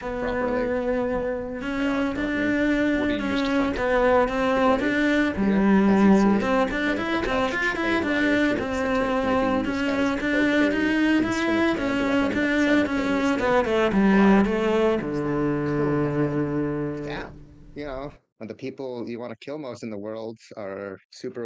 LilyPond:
\new Staff \with { instrumentName = "cello" } { \time 4/4 \tempo 4 = 112 b2. cis'4 | d'2 cis'4 b4 | c'4 d'4 g2 | c'8 d'8 e'8 c'8 f'8 e'8 d'4 |
c'2 cis'4 d'4 | dis'4 e'4 cis'4 d'4 | cis'4 b8 a8 g4 a4 | d1 | }